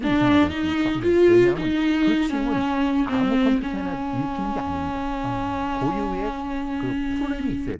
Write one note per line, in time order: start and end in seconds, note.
0.03 0.49 D4
0.49 1.01 D#4
1.02 1.54 F4
1.58 2.29 D#4
2.29 3.07 C#4
3.08 3.60 C4
3.62 7.74 C#4